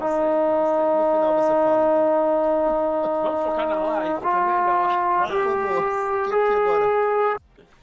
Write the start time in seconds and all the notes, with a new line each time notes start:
0.00 D#4
4.23 F4
5.29 G4
6.31 G#4